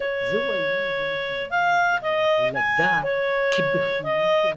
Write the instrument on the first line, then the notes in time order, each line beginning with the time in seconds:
clarinet
0.00 C#5
1.50 F5
2.01 D#5
2.53 G#5
3.03 C#5
4.03 D#5